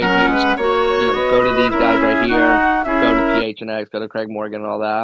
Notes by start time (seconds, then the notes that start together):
0.00 F#3 C#4 A#4 F#5
0.27 G#3 B4
0.56 A#3 F#4 C#5
1.13 B3 D#5
1.42 B4
1.67 E4 A#4 E5
1.74 C#4
1.99 G#4
2.27 D#4 F#4 F#5
2.83 C#4 E4 G#4 E5
3.14 A#4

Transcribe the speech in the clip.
news, you know, go to these guys right here. Go to PHNX, go to Craig Morgan and all that.